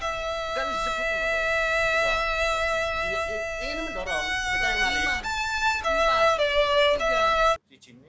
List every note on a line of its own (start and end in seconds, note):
0.00 4.05 E5
4.05 5.22 F#5
5.23 5.81 A5
5.84 6.38 E5
6.38 6.96 D5
6.99 7.56 E5